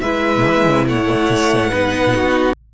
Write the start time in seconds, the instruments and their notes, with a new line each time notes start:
0.00 cello G#3, viola E4, violin B4 E5
0.86 cello A3, violin C#5 F#5
1.70 cello B3, viola D#4, violin B4
2.15 violin F#4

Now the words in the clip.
not knowing what to say or do.